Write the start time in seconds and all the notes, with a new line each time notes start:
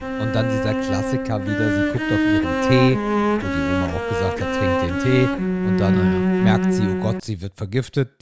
0.00 C4
1.46 D4
1.97 D#4
2.43 C4
2.92 G#3
3.41 C#4
3.89 A#3
4.40 C4
4.89 C#4
5.37 F#3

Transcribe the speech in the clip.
und dann dieser Klassiker wieder, sie guckt auf ihren Tee, wo die Oma auch gesagt hat, trink den Tee. Und dann Ah, ja. merkt sie, oh Gott, sie wird vergiftet.